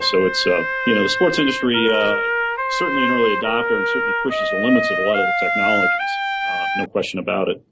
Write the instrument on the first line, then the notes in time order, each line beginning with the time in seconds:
trumpet
0.00 C5
1.73 A#4
2.57 C5
3.43 A#4
4.29 D#5
5.14 F5
5.99 G5